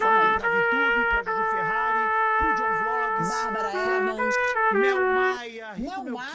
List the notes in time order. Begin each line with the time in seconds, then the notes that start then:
0.00 A4
0.43 A#4
1.26 A4
3.73 F#4
4.17 B4
4.54 A4
4.74 G4
4.94 F#4